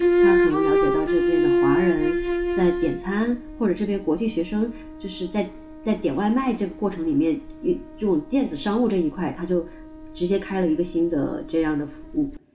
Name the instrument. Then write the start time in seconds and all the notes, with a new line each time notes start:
viola
0.00 F4
0.51 G4
1.06 F4
3.17 D#4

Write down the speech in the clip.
他可能了解到这边的华人在点餐，或者这边国际学生就是在在点外卖这个过程里面，这种电子商务这一块，他就直接开了一个新的这样的服务。